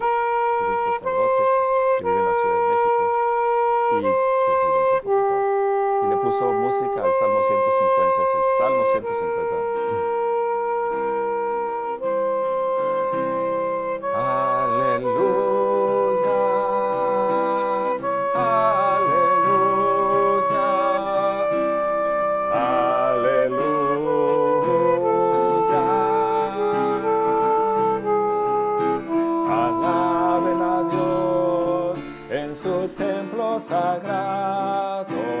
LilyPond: \new Staff \with { instrumentName = "saxophone" } { \time 4/4 \tempo 4 = 60 ais'4 c''4 ais'2 | c''4 g'2 c''4~ | c''4 ais'2. | c''2 cis''4 b'4~ |
b'2 cis''2~ | cis''4 d''2~ d''8 cis''8 | b'4 a'4. gis'8 a'4 | gis'4 e'2. | }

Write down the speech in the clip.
es un sacerdote que vive en la Ciudad de México y que es muy buen compositor. Y le puso música al Salmo 150, es el Salmo 150. Aleluya, aleluya, en su templo sagrado,